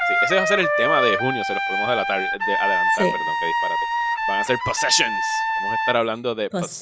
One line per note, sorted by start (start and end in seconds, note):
0.00 0.29 F5
0.29 0.59 D#5
0.62 1.18 D5
1.18 2.37 G5
2.39 2.98 A5
2.98 4.16 A#5
4.16 4.46 A5
4.47 4.60 A#5
4.60 4.75 B5
4.76 5.95 A5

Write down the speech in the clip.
Sí, ese va a ser el tema de junio, se los podemos adelantar, de- adelantar, Sí. perdón, que disparate. Van a ser Possessions. Vamos a estar hablando de Possessions.